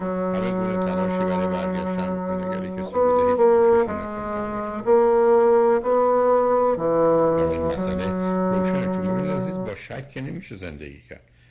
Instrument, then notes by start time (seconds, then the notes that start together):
bassoon
0.00 F#3
2.92 B3
3.36 A#3
3.86 G#3
4.84 A#3
5.82 B3
6.77 E3
7.76 F#3